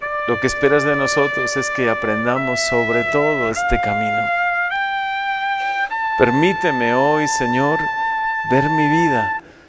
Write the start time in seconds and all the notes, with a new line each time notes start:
0.01 D5
2.34 E5
3.55 F5
4.70 G5
5.89 A5